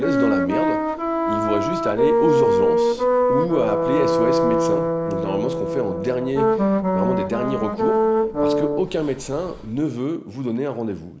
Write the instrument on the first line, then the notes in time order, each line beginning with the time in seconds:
bassoon
0.00 C#4
0.48 D#4
0.97 E4
1.96 A#3
2.97 B3
3.46 E3
6.34 A3
6.57 G3
6.82 F#3
7.29 G#3
7.76 A3
8.33 D3